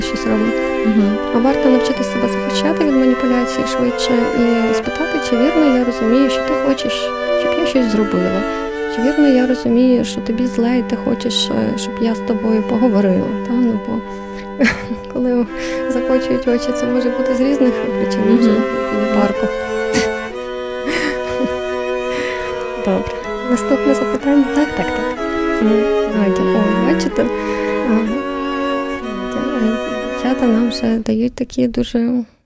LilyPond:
<<
  \new Staff \with { instrumentName = "violin" } { \time 4/4 \tempo 4 = 62 c''4 d''2 e''4 | f''4 g''8 f''8 e''4 d''4 | e''4 fis''4 g''2~ | g''1~ |
g''2. e''4 | fis''4 dis''2. | e''4 fis''4 e''8 dis''8 cis''4 | b'4 cis''4 dis''2 | }
  \new Staff \with { instrumentName = "violin" } { \time 4/4 g'4. a'8 b'4 c''4~ | c''4 d''4 c''4 d''4 | a'2 b'2~ | b'1 |
c''4 d''8 c''8 b'4 c''4~ | c''4 b'2.~ | b'4 ais'4 gis'4 ais'4 | gis'4 fis'2. | }
  \new Staff \with { instrumentName = "viola" } { \time 4/4 e'4 d'4 g'2 | a'4 g'2~ g'8 f'8 | e'4 d'2.~ | d'1 |
e'4 d'4 g'2 | a'4 fis'2. | gis'4 cis'8 dis'8 e'8 gis'8 fis'8 e'8 | dis'4 cis'4 b4 cis'4 | }
  \new Staff \with { instrumentName = "cello" } { \time 4/4 c'4 b4 g4 c'4 | b8 a8 b4 c'4 b4 | cis'4 d'4 g2~ | g1 |
c'4 b4 a8 g8 c'4 | a4 b2 ais4 | gis4 ais8 b8 cis'4 fis4 | gis4 ais4 b2 | }
>>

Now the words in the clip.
щось робимо. uh А варто навчитися себе захищати від маніпуляції швидше і спитати, чи вірно я розумію, що ти хочеш, щоб я щось зробила. Чи вірно я розумію, що тобі зле, і ти хочеш, е, щоб я з тобою поговорила? Та? Ну, бо коли закочують очі, це може бути з різних причин, може людині парку. Добре. Наступне запитання? Так, так, так. Надя, от, бачите, Надя, е, дівчата нам вже дають такі дуже